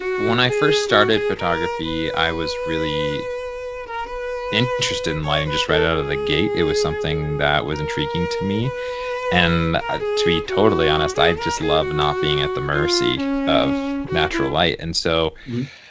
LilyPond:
\new Staff \with { instrumentName = "violin" } { \time 4/4 \tempo 4 = 132 fis'4 gis'4 fis'8 gis'8 ais'4 | b'1~ | b'8 ais'8 b'2~ b'8 cis''8 | b'8 a'8 gis'2.~ |
gis'4 ais'2 b'4~ | b'4. ais'8 gis'4 fis'4~ | fis'8 gis'8 ais'8 gis'8 fis'2 | f'4 cis'2 fis'8 e'8 | }